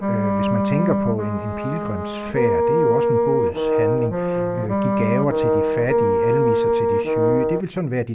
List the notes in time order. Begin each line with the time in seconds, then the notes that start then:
0.00 G3
1.16 G#3
2.33 A#3
3.53 D#3
4.10 F3
4.67 G3
5.28 D#3
5.87 A#3
7.03 D#3